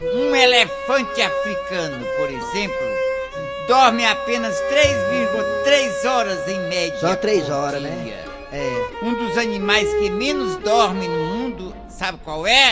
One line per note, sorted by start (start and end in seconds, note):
0.00 0.66 B4
0.66 2.00 C#5
2.00 2.32 C5
2.32 2.65 A#4
2.65 3.31 C5
3.31 8.53 C#5
8.57 8.91 B4
8.92 9.59 A#4
9.59 10.26 G#4
10.26 10.60 F#4
10.61 10.92 G#4
10.92 11.59 A#4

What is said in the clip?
Um elefante africano, por exemplo, dorme apenas 3,3 horas em média. Só três por horas, dia. né? É. Um dos animais que menos dorme no mundo, sabe qual é?